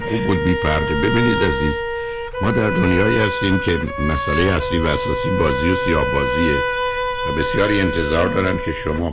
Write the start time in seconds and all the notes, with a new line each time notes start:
0.00 A#4
2.33 B4
3.86 C#5
4.58 B4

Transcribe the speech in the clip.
خوب بود بی پرده. ببینید عزیز ما در دنیایی هستیم که مسئله اصلی و اساسی بازی و سیاه بازیه و بسیاری انتظار دارن که شما